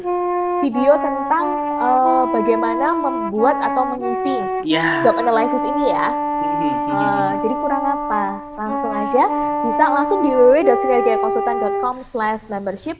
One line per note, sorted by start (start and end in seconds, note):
0.00 0.66 F4
0.68 1.34 C#4
1.35 2.00 D4
2.00 3.31 E4
3.32 3.97 C#4
3.97 4.63 F#4
4.67 5.29 E4
5.29 8.59 D4
8.63 9.23 C#4
9.23 10.55 D4
10.59 11.90 G4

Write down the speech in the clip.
Ya? Video tentang uh, bagaimana membuat atau mengisi ya. job analysis ini ya. Uh, jadi kurang apa? Langsung aja bisa langsung di www.sinergiakonsultan.com slash membership.